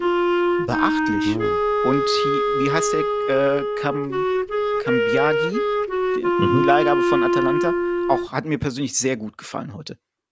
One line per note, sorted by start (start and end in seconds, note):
0.00 0.69 F4
0.69 1.36 D#4
1.36 4.09 G#4
4.09 4.44 F#4
4.48 4.82 G#4
4.84 5.51 A#4
5.51 5.86 G#4
5.87 6.20 F#4
6.20 8.27 F4